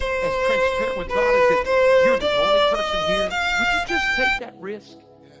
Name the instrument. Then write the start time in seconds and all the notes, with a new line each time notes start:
violin
0.00 C5
1.09 B4
1.65 C5
2.20 D5
2.74 D#5
3.30 F5
3.88 G5